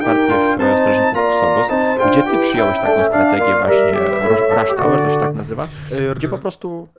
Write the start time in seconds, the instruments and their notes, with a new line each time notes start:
0.00 tuba D#4, trombone G4, horn A#4, trumpet G5
0.29 tuba D4, trombone F4
0.57 tuba C4, trombone D#4, horn C5, trumpet A5
1.12 tuba A#3, trombone F4, horn D5, trumpet A#5
1.68 tuba C4, trombone D#4, horn C5, trumpet A5
1.98 tuba D4, trombone F4, trumpet G5
2.26 tuba E4, trombone G4, horn B4
2.55 tuba C#4, trombone E4, horn E5
2.83 tuba A3, trombone D4
2.96 trombone C#4
3.11 trombone D4, tuba D4, trumpet F5
3.36 tuba A#3, trombone F4, horn D5
3.66 tuba G3, trombone A#4, trumpet E5
3.93 trombone G4, horn C#5
4.09 horn B4
4.22 tuba A3, trombone E4, horn C#5
4.50 trombone A4
4.68 trombone G4
4.77 tuba D3, trombone F#4, horn A4, trumpet D5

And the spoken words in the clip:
partię w e, Strażników Ksobos, gdzie ty przyjąłeś taką strategię właśnie Rush Tower, to się tak nazywa? E, gdzie po prostu...